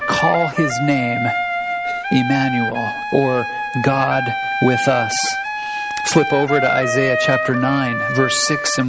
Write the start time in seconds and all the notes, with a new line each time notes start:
0.00 D5
0.33 F5
0.55 D5
0.69 F5
2.03 G5
2.73 G#5
4.10 G5
5.44 G#5
6.12 G5
6.47 F5
6.81 D#5
7.52 D5